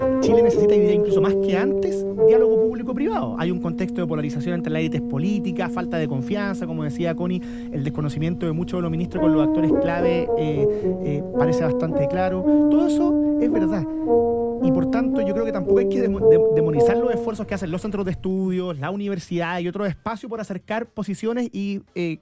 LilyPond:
\new Staff \with { instrumentName = "tuba" } { \time 4/4 \tempo 4 = 111 c'8 ais8 gis4 g2 | a4 ais2.~ | ais1~ | ais1~ |
ais4 dis'4 cis'8 b8 ais8 gis8 | fis4 b4 cis'4 d'4~ | d'4 dis'4 ais4 c'4 | cis'4 g4 a4 ais4 | }